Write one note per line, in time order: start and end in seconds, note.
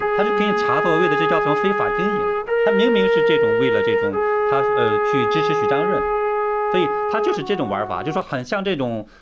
0.00 2.45 G#4
2.47 4.11 A#4
4.12 7.40 G#4
7.40 8.22 F#4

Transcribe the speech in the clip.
他就给你查所谓的这叫什么非法经营，他明明是这种为了这种他呃去支持许章润，所以他就是这种玩法，就说很像这种